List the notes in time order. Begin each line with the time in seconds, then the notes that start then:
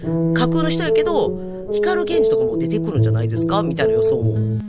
0.03 E3
0.85 A3
1.04 G#3
1.24 F#3
1.66 G#3
2.11 A3
2.51 E3
2.95 A2
3.34 E3
3.78 A3
4.20 A2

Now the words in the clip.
架空の人やけど、光源氏とかも出てくるんじゃないですか？みたいな予想も。